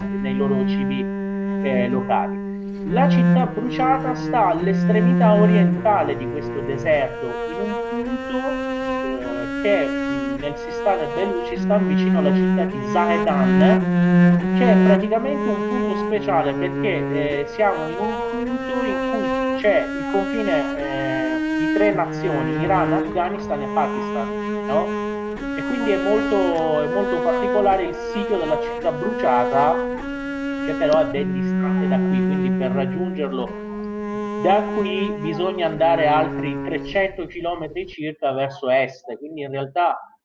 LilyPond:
\new Staff \with { instrumentName = "cello" } { \time 4/4 \tempo 4 = 52 g2~ g8 f8 dis4 | f4 ais,4 ais4 c'4 | cis'4 ais4 fis4 gis8 fis8 | f8 fis8 gis4 cis4 ais4 |
c'4 cis'4 dis'4 dis4 | gis2 cis'4 b4 | ais4 b4 cis'4 fis4~ | fis4 gis2 cis4 | }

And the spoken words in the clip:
nei loro cibi eh, locali. La città bruciata sta all'estremità orientale di questo deserto, in un punto eh, che nel Sistan e Belucistan, vicino alla città di Zahedan, c'è praticamente un punto speciale perché eh, siamo in un punto in cui c'è il confine eh, di tre nazioni, Iran, Afghanistan e Pakistan, no? E quindi è molto, è molto particolare il sito della città bruciata, che però è ben distante da qui, quindi per raggiungerlo da qui bisogna andare altri 300 km circa verso est, quindi in realtà